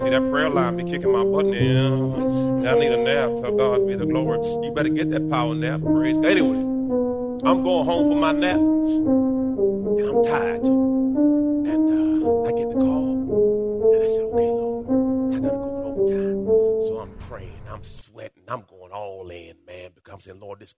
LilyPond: \new Staff \with { instrumentName = "tuba" } { \time 4/4 \tempo 4 = 113 c'4 f4 g4 c4 | c'4 ais4. gis8 g8 dis8 | ais4 dis2 dis'4 | c'4 b4 c'4 d'4 |
dis'4 c'4 g8 gis8 ais4 | c'4 d'4 dis'4 ais4 | c'4 gis4 a4 ais4 | c'4 cis'4 g4 a4 | }